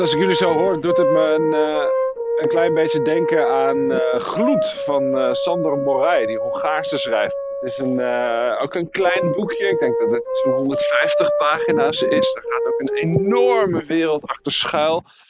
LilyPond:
\new Staff \with { instrumentName = "horn" } { \time 4/4 \tempo 4 = 140 ais'2 c''4 ais'4 | c''4 ais'2.~ | ais'2 dis''4 cis''4~ | cis''1~ |
cis''1~ | cis''4 c''4 ais'2 | c''4 d''2 ais'4 | c''4 ais'4 gis'8 g'4. | }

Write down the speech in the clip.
als ik jullie zo hoor, doet het me een. Een klein beetje denken aan Gloed van uh, Sander Moray, die Hongaarse schrijver. Het is een, uh, ook een klein boekje. Ik denk dat het van 150 pagina's is. Er gaat ook een enorme wereld achter schuil.